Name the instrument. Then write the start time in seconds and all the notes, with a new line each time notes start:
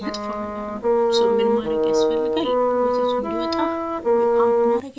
bassoon
0.00 G#3
0.81 A#3
1.63 D#3
2.42 B3
3.22 E4
4.03 A#3